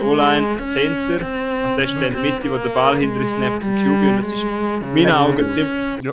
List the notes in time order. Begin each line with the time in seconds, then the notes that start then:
0.00 G#3
0.58 C#4
1.21 C4
1.81 C#4
2.14 C4
2.41 A#3
3.01 G#3
3.61 G3
4.21 G#3
4.81 C#3
5.39 C#4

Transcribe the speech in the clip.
O-Line Center, also der ist Mhm. in der Mitte, wo der Ball hinter snappt zum QB und das ist meinen Ja. Augen ziemlich, Ja.